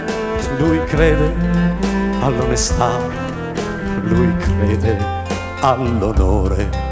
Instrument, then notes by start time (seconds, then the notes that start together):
cello
0.00 A3
0.44 B3
0.88 C4
1.34 F3
1.76 G3
2.25 A3
2.66 B3
3.13 C4
3.33 A#3
3.56 G#3
3.81 G3
4.02 F3
4.44 G3